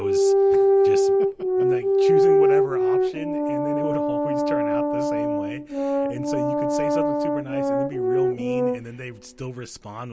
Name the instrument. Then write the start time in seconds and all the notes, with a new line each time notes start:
horn
0.00 G4
1.39 F#4
1.81 G4
2.67 F#4
3.13 D4
5.69 C#4
6.13 D4
7.45 C#4
7.91 F#4
8.37 B3